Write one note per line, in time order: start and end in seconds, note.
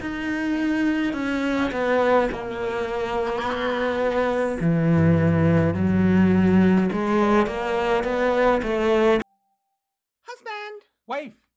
0.00 1.13 D#4
1.13 1.71 C#4
1.71 2.29 B3
2.31 3.42 A#3
3.42 4.57 B3
4.60 5.74 E3
5.74 6.89 F#3
6.92 7.46 G#3
7.46 8.03 A#3
8.03 8.61 B3
8.62 9.20 A3